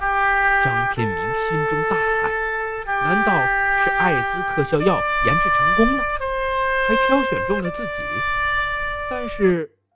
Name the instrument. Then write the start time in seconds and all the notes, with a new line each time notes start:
oboe
0.00 G4
0.97 A4
2.86 G4
4.79 D5
6.19 C5
7.63 D5